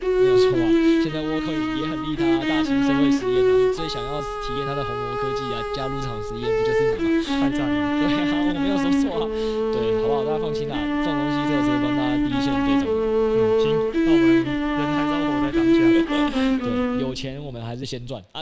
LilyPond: \new Staff \with { instrumentName = "viola" } { \time 4/4 \tempo 4 = 112 fis'4 e'4 dis'2 | e'8 dis'8 cis'4 fis'4 gis'4~ | gis'1 | a'4 e'8 cis'8 d'2 |
cis'4 a2. | d'2. cis'4 | a2 e'4 d'4~ | d'4 e'4 d'8 c'8 b4 | }